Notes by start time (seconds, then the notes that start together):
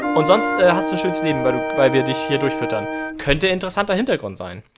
0.00 D4 F4 A#4 F5
0.63 D#4 G5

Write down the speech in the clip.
Und sonst äh, hast du ein schönes Leben, weil, du, weil wir dich hier durchfüttern. Könnte interessanter Hintergrund sein.